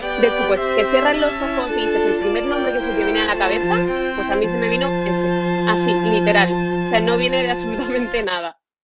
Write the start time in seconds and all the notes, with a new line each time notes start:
0.00 B3 G4 D5 G5
0.55 C4 C5 E5
1.10 C#4 E5 A5
1.39 E4
1.65 D4 F4 A4
2.21 A#3 D5
2.49 G5
2.78 E4 C5
3.31 A3 F4 A5
3.63 F3
3.86 C4 G5
4.15 E4
4.42 F3 F4 A5
7.73 F4